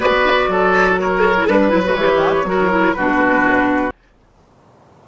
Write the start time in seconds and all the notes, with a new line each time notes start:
0.00 B3 F#4 B4 D5
0.47 F#3 A4
0.98 A#4 C#5
1.36 E4
1.48 G3 D4 B4
1.69 F#3 E4
1.84 F#4
1.95 E3 G4 C#5
2.44 F#3 F#4 A#4
2.69 E4
2.93 B2 D4 F#4 B4